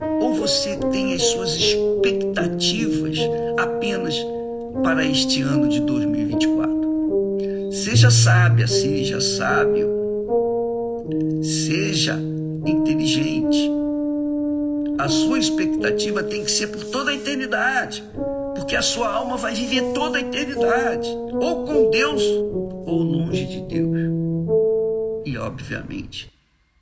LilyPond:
\new Staff \with { instrumentName = "tuba" } { \time 4/4 \tempo 4 = 76 dis'8 cis'8 c'8 ais8 gis8 g8 f8 dis8 | ais2 c'4 d'4 | dis'4 g4 ais,4 g4 | gis4 ais4 dis2 |
dis'4 d'2 dis'4 | gis2. cis'4~ | cis'4 b4 ais4 b8 a8 | gis8 fis8 e8 fis8 e4 a4 | }